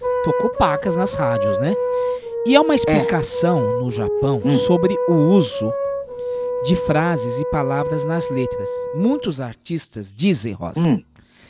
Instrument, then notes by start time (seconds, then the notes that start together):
horn
0.01 B4
0.54 C#5
0.83 B4
1.10 C#5
1.64 B4
2.22 A#4
3.30 B4
3.87 G#4
4.40 B4
5.49 C#5
6.07 B4